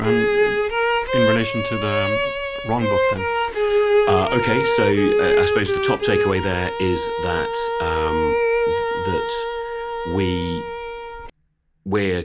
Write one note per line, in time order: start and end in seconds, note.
0.03 0.69 G#4
0.69 1.04 A#4
1.07 1.38 C5
1.38 2.79 C#5
2.80 3.15 C5
3.16 3.51 A#4
3.54 4.24 G#4
4.24 4.94 A#4
4.94 5.65 G#4
5.65 5.99 G4
5.99 6.34 G#4
6.34 11.28 A#4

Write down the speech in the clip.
And uh, in relation to the um, wrong book, then. Uh, okay, so uh, I suppose the top takeaway there is that um, th- that we we're